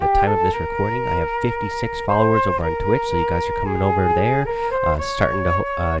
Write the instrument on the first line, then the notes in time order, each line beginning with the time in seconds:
flute
0.00 G4
0.26 A4
0.52 A#4
2.08 C5
2.62 A#4
3.66 G#4
4.45 A#4
4.70 C5
4.98 C#5